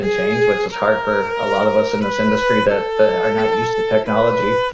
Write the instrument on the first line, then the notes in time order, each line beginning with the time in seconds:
violin
0.02 G#4
0.70 A#4
2.01 B4
2.69 A4
4.06 B4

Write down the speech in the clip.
and change, which is hard for a lot of us in this industry that, that are not used to technology.